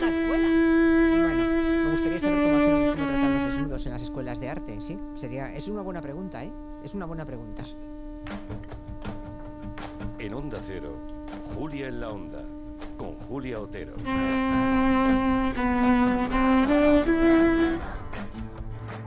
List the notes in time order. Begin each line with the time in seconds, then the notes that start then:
0.00 E4
2.21 D4
2.97 C#4
3.67 D4
14.04 C4
15.56 B3
16.30 C4
16.67 D4
17.05 E4